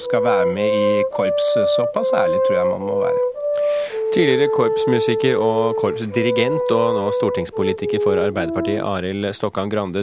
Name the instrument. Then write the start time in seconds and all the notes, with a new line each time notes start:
horn
0.00 B4
0.55 C5
1.11 D5
1.94 C5
2.78 B4
3.34 D5
3.90 A4
6.10 B4
7.52 A4
7.78 G#4
8.33 E4